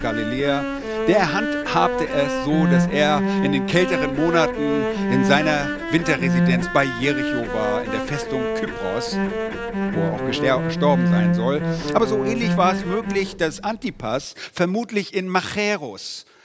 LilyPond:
\new Staff \with { instrumentName = "cello" } { \time 4/4 \tempo 4 = 145 d'4 cis'4 a4 d'4 | b4 c'4 f4 g4~ | g4 c'4 b4 a4 | g4 c'8 d'8 e'8 c'8 f4 |
f'4 d'4 b4 c'8 ais8 | a4 ais4 g8 a8 ais8 g8 | e8 c8 d8 e8 f2 | e8 d8 c4 f8 g8 ais8 g8 | }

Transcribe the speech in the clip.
Galiläa, der handhabte es so, dass er in den kälteren Monaten in seiner Winterresidenz bei Jericho war, in der Festung Kypros, wo er auch gestorben sein soll. Aber so ähnlich war es möglich, dass Antipas vermutlich in Macheros,